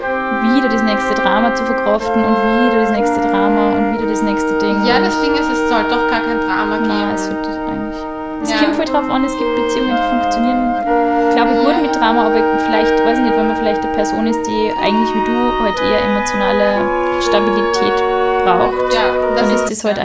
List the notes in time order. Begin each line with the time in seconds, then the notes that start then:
0.00 C4 D#4 G4 C5
1.98 A3 C5 F5
2.95 A#3 D4 A#4
3.96 D#3 D#4 G5
6.91 D#4
8.38 D4
8.85 C4 C5
9.37 A#3
9.86 G#3 F5
10.83 A#3 D4 A#4
11.79 D#3 D#4
11.85 G5
14.29 A#5
14.77 D#4 F#4 D#5
15.73 B3 B4 G#5
16.75 F4 C#5
17.23 A#3
17.73 F#4 F#5
18.69 B3 B4 D#5
19.21 A#4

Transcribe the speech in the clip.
wieder das nächste Drama zu verkraften und wieder das nächste Drama und wieder das nächste Ding. ja, das Ding ist, es soll doch gar kein Drama geben. Nein, es wird eigentlich. Es Ja. kommt voll drauf an, es gibt Beziehungen, die funktionieren, glaube ich, gut Ja. mit Drama, aber vielleicht, weiß ich nicht, wenn man vielleicht eine Person ist, die eigentlich wie du halt eher emotionale Stabilität braucht, Ja, dann ist ist es das halt ja.